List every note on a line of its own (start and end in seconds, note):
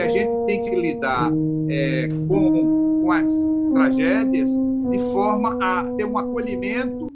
0.00 1.13 A#3
1.16 2.30 D#3
2.32 3.70 D#4
3.70 4.83 C4
4.83 7.09 B3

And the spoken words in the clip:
a gente tem que lidar é, com, com as tragédias de forma a ter um acolhimento